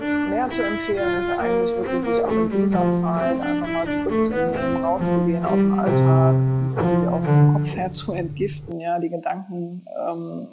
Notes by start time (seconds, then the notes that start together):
0.00 D4
0.50 E4
0.96 F4
1.39 A#3
1.85 C4
2.03 A#3
2.29 A3
2.50 G3
2.73 F3
3.20 C4
3.42 D4
3.65 E4
3.86 D4
4.09 A3
4.31 B3
4.56 C4
4.99 F3
5.47 G3
5.87 C3
6.81 F3
7.25 D3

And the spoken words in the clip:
Mehr zu empfehlen ist eigentlich wirklich, sich auch in dieser Zeit einfach mal zurückzunehmen, rauszugehen aus dem Alltag und wirklich auch vom Kopf her zu entgiften, ja, die Gedanken ähm,